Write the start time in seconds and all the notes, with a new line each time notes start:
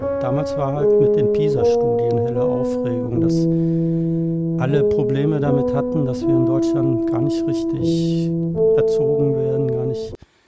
0.00 C#4
0.77 G#3
1.56 A#3
2.33 B3
3.13 E3
4.66 G#3
5.45 B3
6.21 E4
7.79 E3
8.54 A3